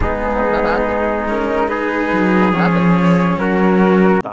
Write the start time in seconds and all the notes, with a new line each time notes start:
0.00 G#3 B3 D#4 G#4
1.28 C#4 A#4
1.68 D#4 G#4 B4
2.12 F#3
2.52 F3 C#4 C#5
3.37 F#3 F#4 A#4